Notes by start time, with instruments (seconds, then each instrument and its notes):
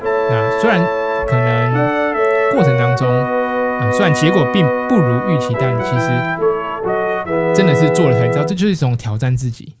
0.00 tuba A3, trombone E4, horn C#5, trumpet A5
1.27 trombone A4, trumpet E5
1.71 tuba D4, horn D5, trumpet F#5
2.13 tuba A3, horn C#5, trumpet E5
2.55 tuba A#3, trombone F#4, trumpet F#5
2.99 tuba B3, horn B4, trumpet D#5
5.53 tuba G3, trombone E4, trumpet E5
5.77 tuba F#3, trumpet F#5
5.93 tuba E3, trumpet G5
6.38 tuba A3, horn A4, trumpet C#5
6.83 tuba F#3, trombone F#4, trumpet D#5
7.25 tuba E3, trombone B3, horn G#4, trumpet E5